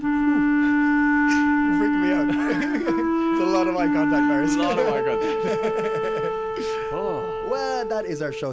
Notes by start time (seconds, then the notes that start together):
0.00 D4
2.83 E4
3.76 D4
4.69 A4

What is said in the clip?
Whew. You're freaking me out. it's a lot of eye contact, Marius. A lot of art content. oh. Well, that is our show.